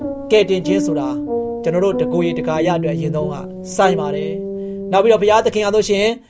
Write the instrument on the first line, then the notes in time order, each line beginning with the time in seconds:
tuba
0.00 C#4
0.63 D4
1.26 A#3
1.91 B3
2.54 E3
3.19 F#3
3.82 G3